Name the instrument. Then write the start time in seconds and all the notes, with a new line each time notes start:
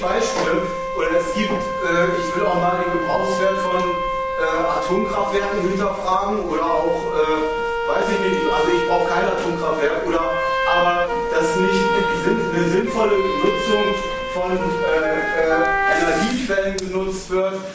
oboe
0.00 C5
6.66 A#4
10.20 C5
11.07 A#4
12.85 C5
14.58 A#4
15.02 G#4
15.48 G4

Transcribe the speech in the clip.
Beispiele. Oder es gibt, äh, ich will auch mal den Gebrauchswert von äh, Atomkraftwerken hinterfragen oder auch, äh, weiß ich nicht, also ich brauche kein Atomkraftwerk, oder, aber das nicht eine sinnvolle Nutzung von äh, äh, Energiequellen genutzt wird,